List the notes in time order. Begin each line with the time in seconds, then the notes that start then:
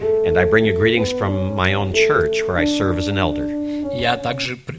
0.00 A3
0.97 B3
1.26 C#4
1.92 A3
2.55 D4
3.82 C#4